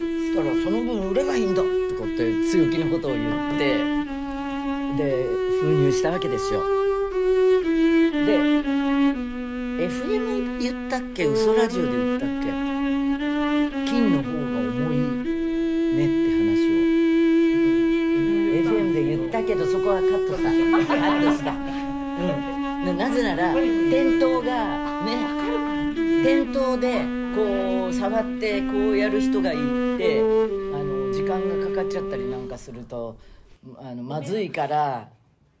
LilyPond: \new Staff \with { instrumentName = "viola" } { \time 4/4 \tempo 4 = 59 e'4 fis'4 e'4 d'4 | cis'4 fis'4 g'4 fis'8 e'8 | d'8 cis'8 b2 a8 b8 | cis'4 d'8 cis'8 b4 e'4~ |
e'2. fis'4 | e'8 d'8 cis'2 e'4 | d'4. e'8 b2 | c'4 b8 a8 g2 | }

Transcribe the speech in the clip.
したら「その分売ればいいんだ!」とかって強気なことを言ってで封入したわけですよ。で FM で言ったっけ？嘘ラジオで言ったっけ？金の方が重いねって話を。えっと FM で言ったけど。そこはカットした。カットした。うん。ななぜなら店頭がねかるから。店頭でこう触ってこうやる人がいてあの時間がかかっちゃったりなんかするとあのまずいから